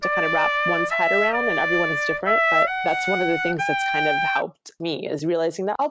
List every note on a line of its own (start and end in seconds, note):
0.01 0.89 D5
0.89 1.32 E5
1.32 2.21 D5
2.25 2.67 E5
2.67 3.56 F#5
3.57 4.42 G5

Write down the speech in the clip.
to kind of wrap one's head around and everyone is different. But that's one of the things that's kind of helped me is realizing that I'll